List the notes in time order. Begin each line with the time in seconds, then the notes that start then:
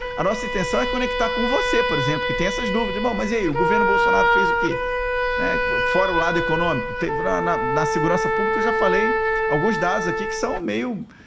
0.00 B4
3.53 A#4
4.69 B4
7.06 A4